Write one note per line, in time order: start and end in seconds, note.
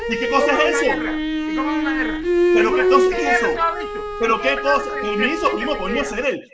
0.00 0.88 A#4
0.88 2.22 D#4
2.23 2.67 F4
2.67 3.12 F#4
3.13 3.57 A#4
3.59 6.24 G#4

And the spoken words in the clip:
¿Y qué cosa es eso? ¿Y cómo es una guerra? ¿Pero qué cosa es eso? ¿Pero qué cosa? Permiso, primo, podría ser él.